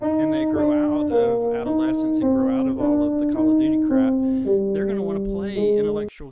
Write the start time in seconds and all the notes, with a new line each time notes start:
0.01 D#4
0.56 D4
1.10 A#3
1.65 D#4
2.21 C4
2.79 D4
3.33 D#4
3.89 C4
4.45 G3
5.55 G#3